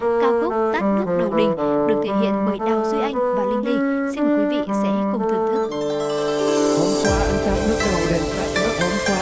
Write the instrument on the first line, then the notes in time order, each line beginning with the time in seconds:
bassoon
0.00 A#3
0.48 A3
0.79 G3
1.04 F3
1.29 E3
1.56 D3
2.05 G3
2.57 A3
3.12 B3
3.62 C#4
4.15 D4
4.66 G3
5.17 A3
5.68 D3